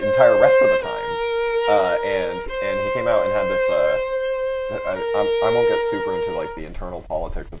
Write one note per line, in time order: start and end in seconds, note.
0.00 0.82 C5
0.82 2.46 A#4
2.48 4.93 C5
4.93 6.57 A#4